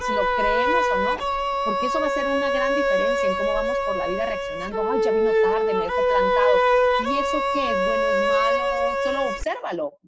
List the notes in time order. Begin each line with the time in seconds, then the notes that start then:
0.00 B4
1.19 C#5
4.71 A4
5.88 B4
7.04 C#5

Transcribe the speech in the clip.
si lo creemos o no, porque eso va a ser una gran diferencia en cómo vamos por la vida reaccionando. Ay, ya vino tarde, me dejó plantado. ¿Y eso qué es? Bueno, es malo. Solo obsérvalo.